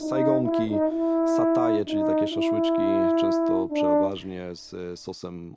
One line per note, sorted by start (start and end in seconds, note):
0.00 0.43 D#4
0.43 0.66 E4
0.70 0.90 D#4
0.90 1.83 E4
1.86 2.30 D#4
2.30 3.69 E4
3.69 4.16 D4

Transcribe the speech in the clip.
sajgonki, sataje, czyli takie szaszłyczki, często przeważnie z sosem